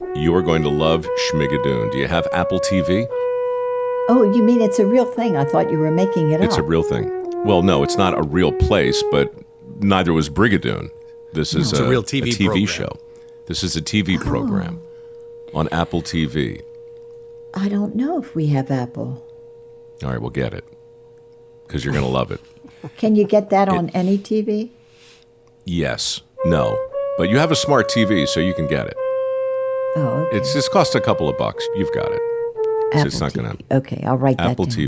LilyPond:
\new Staff \with { instrumentName = "horn" } { \time 4/4 \tempo 4 = 58 fis'4 b'4 cis''4 b'4~ | b'4 ais'4. gis'16 fis'16 f'4 | fis'8 gis'8 ais'2.~ | ais'1~ |
ais'1~ | ais'1~ | ais'4. c''8 cis''2 | c''2~ c''8 ais'4 a'8 | }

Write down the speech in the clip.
You are going to love Schmigadoon. Do you have Apple TV? Oh, you mean it's a real thing? I thought you were making it up. It's a real thing. Well, no, it's not a real place, but neither was Brigadoon. This is It's a real TV program. show. This is a TV oh. program on Apple TV. I don't know if we have Apple. All right, we'll get it because you're going to love it. Can you get that on any TV? Yes, no, but you have a smart TV, so you can get it. Oh, okay. It's just cost a couple of bucks. You've got it. so it's not gonna- Okay, I'll write Apple that down.